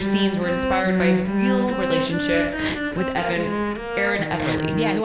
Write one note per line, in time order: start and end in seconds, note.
0.00 0.42 G3
0.43 0.83 C4
0.83 1.25 F#3
1.26 1.68 G3
1.69 2.10 C4
2.10 2.52 D4
2.52 2.73 D#4
2.74 2.95 D4
2.96 3.17 C4
3.18 3.35 A#3
3.35 3.76 G#3
3.76 4.18 A#3
4.18 5.01 D#3